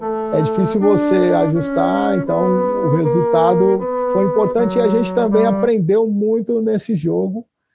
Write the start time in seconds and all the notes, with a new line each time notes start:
0.00 A3
0.79 D4
1.53 C#4
2.26 B3
3.02 A#3
3.78 B3
4.57 F#3
5.30 G3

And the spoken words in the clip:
é difícil você ajustar. Então o resultado foi importante e a gente também aprendeu muito nesse jogo,